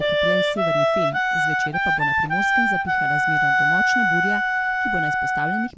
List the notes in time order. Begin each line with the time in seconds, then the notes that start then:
0.00 D5
0.56 E5
1.12 F#5
1.72 G5
1.98 A5
2.29 G5
2.85 F#5